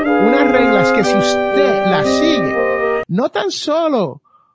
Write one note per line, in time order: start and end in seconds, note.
0.00 0.50 D4
0.00 1.01 G#4
0.00 0.51 B4
0.00 1.03 F5
0.51 1.03 C4
0.51 1.01 C5
1.01 1.51 B3
1.01 3.01 G4
1.01 2.53 D5
1.01 2.03 G5
1.51 2.01 G3
2.03 2.53 C4
2.03 3.03 D#5
2.53 3.03 A#3
2.53 2.79 C5
2.79 3.03 A#4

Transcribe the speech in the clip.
unas reglas que si usted las sigue, no tan solo